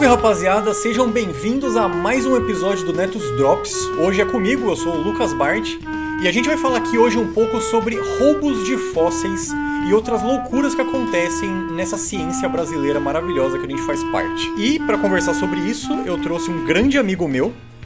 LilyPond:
\new Staff \with { instrumentName = "clarinet" } { \time 4/4 \tempo 4 = 114 gis'2. f'4 | fis'2 gis'4 fis'4~ | fis'4 e'2 dis'4 | e'2 a'4 g'4 |
fis'4 e'4 d'4 b4 | e'2. c'4 | e'4 f'4 e'2 | d'2 c'8 d'8 e'4 | }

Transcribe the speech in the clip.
Salve rapaziada, sejam bem-vindos a mais um episódio do Netos Drops. Hoje é comigo, eu sou o Lucas Bart, e a gente vai falar aqui hoje um pouco sobre roubos de fósseis e outras loucuras que acontecem nessa ciência brasileira maravilhosa que a gente faz parte. E para conversar sobre isso, eu trouxe um grande amigo meu,